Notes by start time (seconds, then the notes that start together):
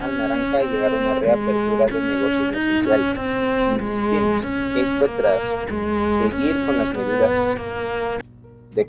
0.00 C#4
0.60 C4
1.24 G#3
1.90 C#4
2.53 D#4
2.84 C#4
3.16 C4
3.79 G#3
4.42 C#4
5.04 A#3
5.70 G#3
6.31 C#4
6.94 B3
7.56 A#3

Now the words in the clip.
al naranja y llegar a una reapertura de negocios no esenciales. Insistimos, esto tras seguir con las medidas de